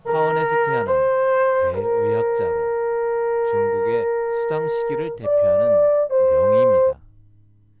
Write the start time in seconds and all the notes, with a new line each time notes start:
0.05 A#4
0.87 C5
1.74 A#4
5.23 D5
6.10 C5